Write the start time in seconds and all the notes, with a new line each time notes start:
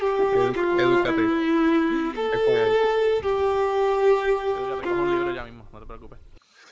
0.00 G4
0.55 F4
1.07 E4
2.15 A4
3.22 G4
4.84 F4